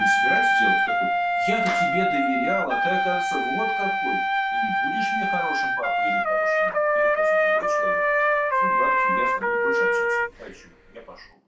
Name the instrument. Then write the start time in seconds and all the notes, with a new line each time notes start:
trumpet
0.00 G5
0.88 F5
2.69 G5
5.82 F5
6.24 D#5
6.73 D5
7.15 D#5
7.61 D5
8.50 C5
9.42 A#4